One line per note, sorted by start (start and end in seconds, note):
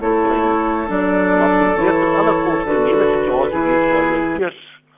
0.00 0.88 A3
0.00 0.87 E4
0.00 3.50 A4
0.00 0.89 C#5
0.87 1.76 F#3
0.87 1.76 D4
0.87 1.76 D5
1.76 2.63 E3
1.76 2.65 E4
1.76 2.64 C#5
2.63 3.52 D3
2.63 3.51 F#4
2.63 4.40 B4
3.50 4.40 E3
3.50 4.39 E4
3.50 4.38 G#4